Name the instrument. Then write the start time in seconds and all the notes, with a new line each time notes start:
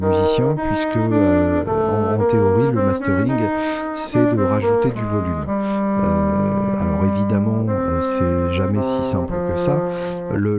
bassoon
0.00 D#3
0.56 D#4
1.10 D4
1.66 A3
2.18 A#3
2.74 C4
2.99 C#4
3.27 D#4
4.12 D4
4.36 C4
4.61 A#3
4.95 G#3
5.45 G3
7.66 C4
8.73 C3
9.28 F3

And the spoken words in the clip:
musiciens puisque euh, en, théorie le mastering c'est de rajouter du volume. Euh, alors évidemment c'est jamais si simple que ça. Le,